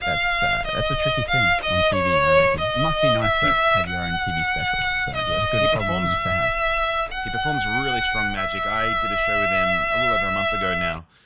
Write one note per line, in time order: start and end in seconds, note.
0.01 0.64 F5
0.64 1.27 D#5
1.27 1.60 F5
1.62 1.92 D#5
1.92 2.56 C#5
2.57 3.21 D#5
3.21 3.86 E5
3.86 5.13 F#5
5.13 5.77 D#5
5.79 7.08 E5
7.11 8.36 F#5
8.36 10.94 E5